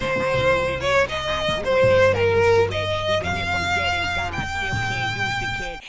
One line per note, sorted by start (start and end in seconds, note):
0.00 0.80 C5
0.80 1.07 C#5
1.08 1.62 D#5
1.64 2.14 C5
2.14 2.68 A#4
2.71 3.23 D#5
3.23 4.31 F5
4.32 5.80 G5